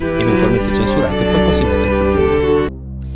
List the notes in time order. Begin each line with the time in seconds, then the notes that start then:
0.00 E3 E4 G4 B4
0.25 F#3
0.51 G3 D4
0.83 C5
1.08 F#3 A4 D5
1.62 G3 B4
1.89 G4
2.16 D3 A4
2.42 F#4